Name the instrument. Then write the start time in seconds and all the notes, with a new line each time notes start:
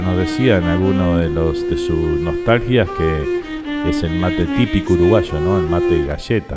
viola
0.01 D#4
0.61 D4
0.81 C4
1.24 F4
2.85 G4
3.22 F4
3.43 D#4
3.64 D4
4.05 D#4
4.45 C#4
4.65 D#4
4.86 F4
5.27 F#4
5.67 F4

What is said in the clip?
nos decía en alguno de los de sus nostalgias que es el mate típico uruguayo, ¿no? El mate galleta.